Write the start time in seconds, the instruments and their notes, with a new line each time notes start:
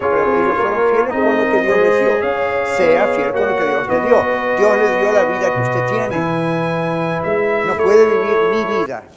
0.00 tuba C#4, trombone F4, horn G#4, trumpet C#5
0.25 tuba C4
0.56 tuba A#3, horn A#4
1.09 tuba C4, trombone D#4, horn G#4, trumpet D#5
1.39 horn A#4
1.65 tuba G#3, trombone G#4, horn C5
2.21 tuba C#4, horn C#5, trumpet F5
2.79 tuba B3
3.32 tuba A#3, trombone F#4, trumpet F#5
3.87 tuba B3, horn B4, trumpet D#5
5.55 tuba B2
6.09 tuba E3, trombone E4, trumpet G#5
7.23 tuba G#3, trumpet E5
7.75 tuba A3, horn A4, trumpet C#5